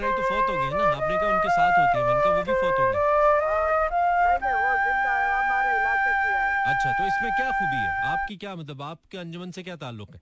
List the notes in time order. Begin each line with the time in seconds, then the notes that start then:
0.01 C5
0.70 D5
0.98 D#5
1.46 F5
1.94 D5
2.47 C5
2.93 D5
3.40 D#5
3.90 F5
4.40 G5